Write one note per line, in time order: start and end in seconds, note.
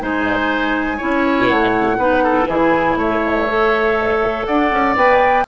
0.00 1.00 G#3
0.00 0.99 D#4
0.00 0.97 C5
0.00 1.46 G#5
0.97 1.50 C#4
0.97 1.98 E4
0.97 1.96 C#5
1.46 1.97 A3
1.46 2.46 F#5
1.97 2.47 B3
1.97 2.48 D#4
1.97 2.23 B4
2.23 2.48 A4
2.47 2.95 E3
2.47 3.47 E4
2.47 2.98 G#4
2.47 2.96 G#5
2.95 4.44 A3
2.95 4.47 C#5
2.95 4.45 E5
3.48 4.96 A4
4.45 4.71 D4
4.45 5.44 D5
4.45 4.94 F#5
4.71 4.96 C#4
4.96 5.44 B3
4.96 5.44 B4
4.96 5.44 G5